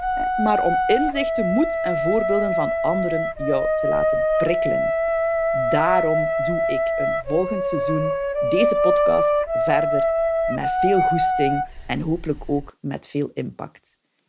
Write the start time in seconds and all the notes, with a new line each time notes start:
0.00 F#5
1.12 E5
3.35 D#5
4.45 E5
7.24 C#5
8.34 D5
9.45 E5
10.57 F#5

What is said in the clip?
maar om inzichten, moed en voorbeelden van anderen jou te laten prikkelen. Daarom doe ik een volgend seizoen deze podcast verder met veel goesting en hopelijk ook met veel impact.